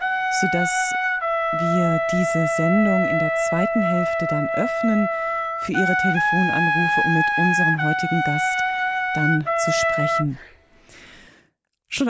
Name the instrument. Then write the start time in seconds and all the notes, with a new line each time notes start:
trumpet
0.00 F#5
1.20 E5
5.73 F#5
6.14 G#5
7.77 F#5
9.45 E5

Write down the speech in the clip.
so dass wir diese Sendung in der zweiten Hälfte dann öffnen für Ihre Telefonanrufe, um mit unserem heutigen Gast dann zu sprechen. Schon